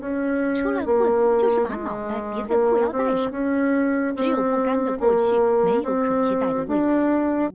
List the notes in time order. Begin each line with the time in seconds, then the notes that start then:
0.00 C#4
0.85 A#3
1.67 G#3
2.48 A#3
2.91 C4
3.31 C#4
4.15 C4
5.00 A#3
5.83 C4
6.67 D4